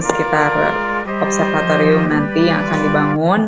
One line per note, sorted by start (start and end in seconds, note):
0.00 0.54 A#3
0.00 1.05 F4
0.00 1.07 A#4
0.00 1.05 D5
0.54 1.05 G#3
1.05 1.56 G3
1.05 2.63 G4
1.05 2.09 C5
1.05 2.11 D#5
1.56 2.09 F3
2.09 3.16 G3
2.09 3.14 B4
2.09 3.16 D5
2.64 3.16 F4